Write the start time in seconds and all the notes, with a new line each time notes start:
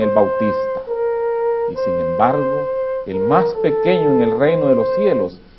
0.00 C5
0.87 A#4
1.74 C5
3.10 A#4
3.54 A4
4.43 C5